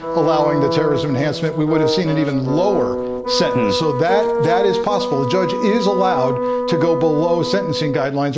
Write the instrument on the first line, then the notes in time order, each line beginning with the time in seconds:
bassoon
0.00 E3
1.65 D#3
2.02 C#3
2.43 B2
3.23 B3
4.06 A#3
4.85 B3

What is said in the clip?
allowing the terrorism enhancement, we would have seen an even lower sentence. Hmm. So that that is possible. The judge is allowed to go below sentencing guidelines